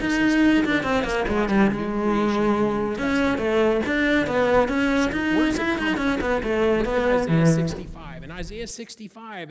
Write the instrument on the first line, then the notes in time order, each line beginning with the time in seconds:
cello
0.00 D#4
0.65 D4
0.83 C4
1.03 A#3
1.28 G#3
1.49 G3
1.70 G#3
2.98 C#4
3.37 A3
3.86 D4
4.27 B3
4.68 C#4
5.12 D#4
5.57 E4
5.78 D#4
5.97 C#4
6.20 B3
6.43 A3
6.85 B3
7.27 E3